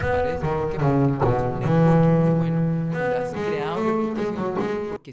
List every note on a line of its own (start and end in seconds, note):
0.01 0.41 B3
0.42 0.81 D#3
0.81 1.21 C#3
1.23 1.64 B2
1.64 2.93 E3
2.93 3.33 B3
3.34 3.75 G#3
3.75 4.15 A3
4.16 4.36 G#3
4.36 4.56 F#3
4.59 4.96 G#3